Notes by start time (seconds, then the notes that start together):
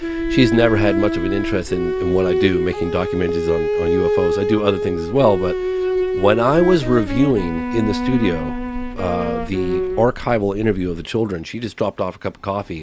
0.00 E4
1.68 F#4
2.72 G#4
5.17 F#4
6.53 E4
6.81 D#4
7.07 C#4
7.34 B3
8.96 A#3
9.52 F#3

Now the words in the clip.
she's never had much of an interest in, in what I do, making documentaries on, on UFOs. I do other things as well, but when I was reviewing in the studio uh, the archival interview of the children, she just dropped off a cup of coffee